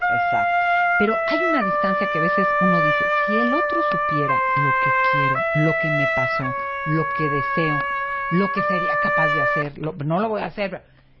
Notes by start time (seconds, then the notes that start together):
0.00 F5
1.07 E5
1.60 D5
4.28 C5
5.34 E5
6.42 C#5
8.56 D5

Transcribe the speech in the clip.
Exacto. Pero hay una distancia que a veces uno dice, si el otro supiera lo que quiero, lo que me pasó, lo que deseo, lo que sería capaz de hacer, lo- no lo voy a hacer,